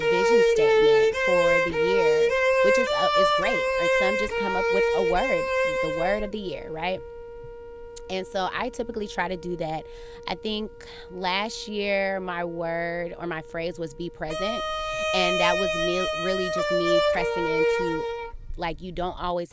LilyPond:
\new Staff \with { instrumentName = "violin" } { \time 4/4 \tempo 4 = 105 ais'4 a'4 c''4 ais'4 | c''4 d''4 c''4. ais'8~ | ais'4 c''2 ais'4~ | ais'1~ |
ais'1~ | ais'1~ | ais'4 dis''2.~ | dis''4 d''4 ais'2 | }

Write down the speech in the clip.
vision statement for the year, which is, uh, is great. Or some just come up with a word, the word of the year, right? And so I typically try to do that. I think last year my word or my phrase was be present. And that was me, really just me pressing into like you don't always